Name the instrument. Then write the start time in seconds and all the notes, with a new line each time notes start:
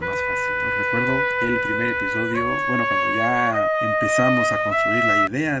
trumpet
0.01 B4
2.34 C#5
3.53 D#5
4.71 E5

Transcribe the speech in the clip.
más fácil. Recuerdo el primer episodio, bueno, cuando ya empezamos a construir la idea